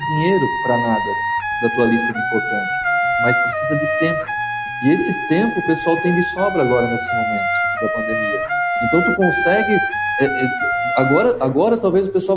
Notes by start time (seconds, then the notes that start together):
0.00 A#5
1.41 G#5
2.14 F#5
2.84 F5
3.52 D#5
4.26 G#5
6.37 F#5
7.07 F5
7.76 D#5
8.48 F5
9.20 G5
9.90 G#5
10.24 F#5
10.59 F5